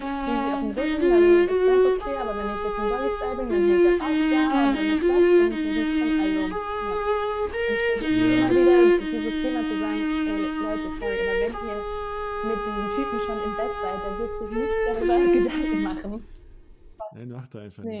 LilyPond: \new Staff \with { instrumentName = "viola" } { \time 4/4 \tempo 4 = 120 cis'4. dis'8 f'4 fis'4 | gis'2. f'4 | dis'4 cis'8 dis'8 f'4 dis'4~ | dis'4 gis'2 ais'4 |
dis'4 f'4 dis'2~ | dis'2 ais'4 gis'4~ | gis'1~ | gis'4 a'4 f'4 dis'4 | }